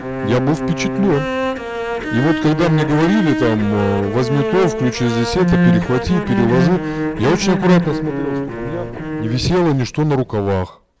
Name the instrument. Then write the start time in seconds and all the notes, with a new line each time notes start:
cello
0.00 C3
1.13 C4
1.56 A#3
2.03 D#4
2.46 D#3
2.91 D#4
3.61 A#3
4.03 A3
4.93 A#3
5.37 F3
5.84 A#3
6.07 G#3
6.26 G3
6.50 F3
6.72 D#3
7.17 G#3
7.40 G3
7.60 F3
7.83 D#3
8.07 C#3
8.48 A#2
8.99 D#3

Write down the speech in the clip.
Я был впечатлен. И вот когда мне говорили, там, э, возьми то, включи здесь это, перехвати, переложи, я очень аккуратно смотрел, чтобы у меня не висело ничто на рукавах.